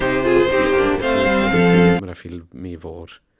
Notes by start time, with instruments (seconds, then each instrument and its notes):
0.00 cello C3, viola D#4, violin G4 C5
0.23 viola F4, violin G#4
0.50 cello C4, viola D#4, violin G4
0.72 cello A#3, viola D4
1.00 cello A3, viola C4, violin C5 F5
1.25 cello G3
1.51 cello F3, violin A4